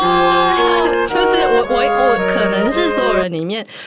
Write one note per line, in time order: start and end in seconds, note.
0.00 0.55 F3
0.00 1.08 F4
0.00 0.54 C5
0.00 1.08 G#5
0.55 1.09 A#3
0.55 0.82 C#5
0.84 1.08 C5
1.08 1.63 D#3
1.08 1.64 F#4
1.08 1.35 A#4
1.08 1.62 F#5
1.36 1.62 C5
1.62 2.16 G#3
1.62 2.16 G#4
1.62 2.56 C#5
1.62 2.17 F5
2.16 2.70 F#3
2.16 2.70 A#4
2.16 3.24 D#5
2.58 2.70 A#4
2.70 3.24 G#3
2.70 2.97 G#4
2.70 3.24 C5
2.97 3.24 F#4